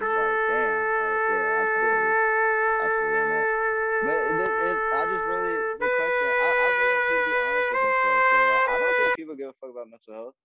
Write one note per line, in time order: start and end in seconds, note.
0.00 5.80 A4
5.80 7.73 B4
7.73 8.67 C5
8.67 9.15 B4